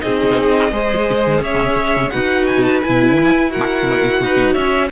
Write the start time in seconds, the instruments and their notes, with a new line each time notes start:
0.00 cello C4, viola D#4, violin G#4 D#5
0.71 cello G#3, viola G#4, violin C5
1.41 cello C#4, violin C#5 E5
2.10 cello D#4, viola F#4, violin B4 F#5
2.46 violin G#5
2.62 violin A5
2.81 viola E4, cello E4, violin G#5
3.50 viola F#4, violin A#4 F#5
4.22 cello D#4, violin B4
4.53 cello C#4, violin C#5 E5